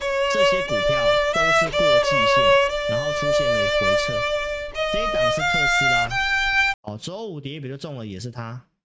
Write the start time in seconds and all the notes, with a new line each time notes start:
0.00 C#5
0.68 D5
1.33 E5
1.72 D5
2.03 C#5
2.69 D5
4.75 D#5
5.39 F5
6.09 G5